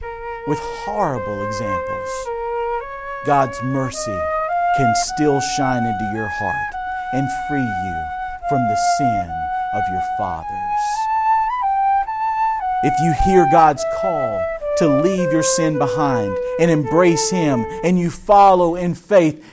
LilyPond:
\new Staff \with { instrumentName = "flute" } { \time 4/4 \tempo 4 = 107 ais'2 c''2 | ais'4 cis''2 dis''4 | f''4 fis''2 gis''4 | fis''2. f''4~ |
f''8 fis''2 gis''4 a''8~ | a''8 b''16 g''8. a''4 fis''4 g''8~ | g''8 e''4. d''4 c''4 | b'2 a'2 | }